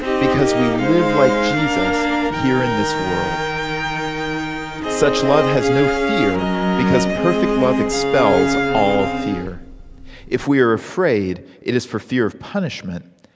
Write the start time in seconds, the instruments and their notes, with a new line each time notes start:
0.00 cello C4, viola D#4, violin G4 D#5
0.40 cello A#3
0.77 cello G#3, violin C5 F5
1.54 cello A#3, viola D4, violin A#4
2.30 cello D#3, viola D#4, violin G5
4.82 cello C4, violin G#4 D#5
5.58 cello C#4, viola C#4, violin F5
6.33 cello F#3, violin A#4 D#5
7.15 cello G#3, viola C4, violin G#4
7.89 cello C#3, viola C#4, violin F5
8.67 viola C4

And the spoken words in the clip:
because we live like Jesus here in this world. Such love has no fear because perfect love expels all fear. If we are afraid, it is for fear of punishment,